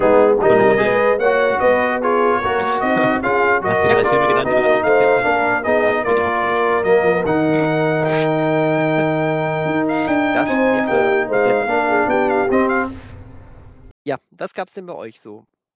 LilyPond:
<<
  \new Staff \with { instrumentName = "trumpet" } { \time 4/4 \tempo 4 = 149 gis'4 dis''2 fis''4 | dis''4 cis''2 dis''4 | f''4 dis''4 d''4 dis''4 | f''2 dis''4 d''4~ |
d''4 dis''4 fis''2 | g''1~ | g''8 f''8 g''4 gis''4 g''4 | f''2 g''8 f''8 dis''8 f''8 | }
  \new Staff \with { instrumentName = "horn" } { \time 4/4 dis'4 ais'4 b'4 cis''4 | b'4 gis'4 ais'4 dis'4 | gis'4 ais'4. gis'8 fis'4 | c''4 ais'4 gis'4 ais'4~ |
ais'1~ | ais'1~ | ais'2 c''4 g'4 | c''4 ais'8 gis'8 g'2 | }
  \new Staff \with { instrumentName = "trombone" } { \time 4/4 b4 dis'4 gis'4 fis'4~ | fis'4 f'4 fis'2 | f'4 fis'4 f'4 dis'4~ | dis'4 d'4 dis'4 f'4~ |
f'4 ais4 dis'2~ | dis'1~ | dis'1~ | dis'4 d'2 c'4 | }
  \new Staff \with { instrumentName = "tuba" } { \time 4/4 gis4 g4 gis4 ais4 | b2 ais4 c'4 | cis'4 fis8 gis8 ais4 b8 ais8 | a4 ais4 b4 ais4~ |
ais4 fis8 f8 dis2~ | dis1 | dis'4 d'4 c'4 ais4 | gis4 ais4 b4 c'4 | }
>>